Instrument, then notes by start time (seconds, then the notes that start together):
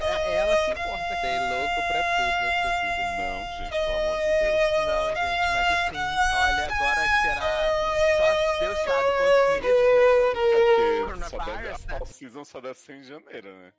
violin
0.00 D#5
0.76 F5
3.71 D#5
5.15 F5
5.94 F#5
6.69 G#5
7.40 D#5
8.86 C#5
9.63 B4
10.34 A#4